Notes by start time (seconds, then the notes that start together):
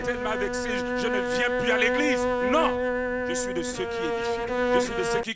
0.00 B3
3.74 A#3
4.48 B3
4.86 A#3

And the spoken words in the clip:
tel m'a vexé, je ne viens plus à l'église. Non, je suis de ceux qui édifient. Je suis de ceux qui